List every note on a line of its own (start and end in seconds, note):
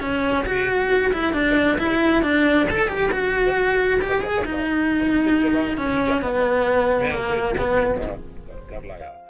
0.00 0.44 C#4
0.45 1.12 F#4
1.13 1.33 E4
1.33 1.77 D4
1.78 2.22 E4
2.22 2.67 D4
2.70 2.88 A4
2.88 3.10 G4
3.11 4.00 F#4
4.01 4.21 G4
4.21 4.43 G#4
4.45 5.77 D#4
5.77 6.21 C#4
6.22 7.10 B3
7.10 7.54 A#3
7.57 8.02 B3